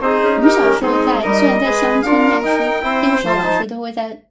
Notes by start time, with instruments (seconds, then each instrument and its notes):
0.00 bassoon C4, trombone D#4, violin G#4, trumpet C5
0.21 bassoon C#4
0.41 bassoon D#4, violin G4, trumpet A#4
0.60 bassoon D#3, trombone C#4
0.81 bassoon G#3, trombone C4, violin D#4, trumpet G#4
1.20 bassoon G3, trombone D#4, violin A#4, trumpet D#5
1.63 bassoon G#3, trombone G#4, violin B4
2.01 bassoon D4, trombone F4, violin A#4, trumpet F5
2.42 trombone D#4, bassoon D#4, trumpet G5
2.81 bassoon C4, trombone E4, violin C5
3.23 bassoon F3, trombone F4, trumpet A5
3.43 trombone D#4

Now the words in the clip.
我们小时候在虽然在乡村念书，那个时候老师都会在